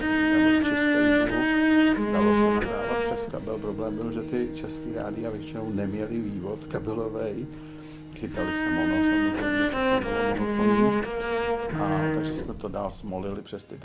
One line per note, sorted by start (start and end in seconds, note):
0.00 0.62 D#4
0.62 1.28 D4
1.29 1.95 D#4
1.95 2.61 G#3
2.63 3.27 A#3
3.27 8.35 D#3
8.35 9.34 D#4
9.40 9.72 D4
9.72 10.02 C4
10.02 10.35 A#3
10.37 11.03 G#3
11.03 11.69 A#3
11.72 12.38 D#3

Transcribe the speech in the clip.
nebyl čistý zvuk, dalo se nahrávat přes kabel. Problém byl, že ty český rádia většinou neměli vývod kabelový, chytali se mono samozřejmě, všechno bylo monofonní. A takže jsme to dál smolili přes ty.